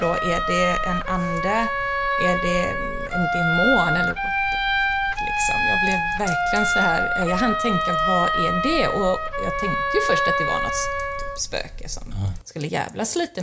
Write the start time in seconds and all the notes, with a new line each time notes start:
0.00 D#5
1.04 C#5
3.09 F5
4.15 G5
5.16 G#5
6.24 F5
7.25 D#5
9.32 C#5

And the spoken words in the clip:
då, är det en ande? Är det en demon? Eller what liksom. Jag blev verkligen så här, eh, jag hann tänka, vad är det? Och jag tänkte ju först att det var något typ spöke som skulle jävlas lite